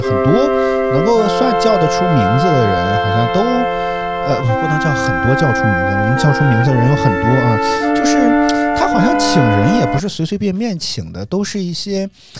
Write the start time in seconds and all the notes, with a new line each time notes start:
0.00 C4 G4 C5 E5
1.12 F3 A4 F5
4.45 C4 E4 G5
6.15 A#4
6.65 C#4 A4 A5
7.78 D4 F5
8.91 G#3 B4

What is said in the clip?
很多能够算叫得出名字的人，好像都呃不不能叫很多叫出名字，能叫出名字的人有很多啊。就是他好像请人也不是随随便便请的，都是一些